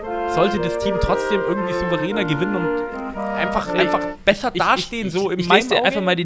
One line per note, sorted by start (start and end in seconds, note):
0.00 0.52 A3
0.00 0.80 C5
0.00 0.56 F5
0.06 0.81 F4
0.55 1.04 A#3
0.55 1.08 D5
0.81 0.94 G4
0.81 1.56 A#4
0.94 1.05 G#4
1.04 1.56 D#3
1.04 1.56 G4
1.04 2.07 C5
1.56 2.09 F3
1.56 1.82 F4
1.56 2.07 A4
1.86 2.10 D#4
2.07 2.59 A#2
2.07 2.88 D4
2.07 3.12 F4
2.07 3.11 A#4
2.59 2.85 A#3
2.89 3.13 G#3
2.89 3.14 C4
3.12 3.64 G3
3.12 3.64 A#3
3.12 3.65 A#4
3.12 3.64 D#5
3.64 4.16 F3
3.64 4.16 D4
3.64 4.17 A4
3.64 4.17 D5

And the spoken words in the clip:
Sollte das Team trotzdem irgendwie souveräner gewinnen und einfach, hey, einfach besser ich, dastehen, ich, so im Ich lese dir einfach mal die